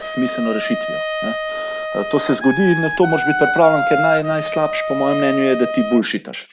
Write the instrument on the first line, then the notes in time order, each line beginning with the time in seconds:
clarinet
0.00 D#5
2.39 G#5
3.01 F#5
3.61 F5
4.21 D#5